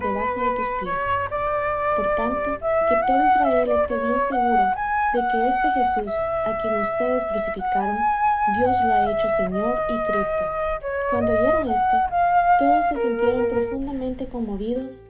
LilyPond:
\new Staff \with { instrumentName = "flute" } { \time 4/4 \tempo 4 = 139 b'2 cis''4 d''4~ | d''2 e''4 fis''4 | e''8 d''8 cis''4 fis''4 gis''4 | fis''2 e''2~ |
e''4. fis''8 gis''2 | fis''4 e''4 dis''2~ | dis''4 cis''4 dis''4 fis''4 | f''2 ais'2 | }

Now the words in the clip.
debajo de tus pies. Por tanto, que todo Israel esté bien seguro de que este Jesús, a quien ustedes crucificaron, Dios lo ha hecho Señor y Cristo. Cuando oyeron esto, todos se sintieron profundamente conmovidos